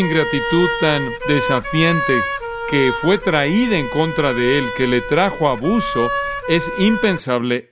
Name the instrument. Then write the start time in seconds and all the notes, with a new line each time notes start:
oboe
0.00 A#4
1.20 B4
1.63 C#5
2.40 A#4
3.21 B4
5.62 C#5
6.42 B4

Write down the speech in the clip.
ingratitud tan desafiante que fue traída en contra de él, que le trajo abuso, es impensable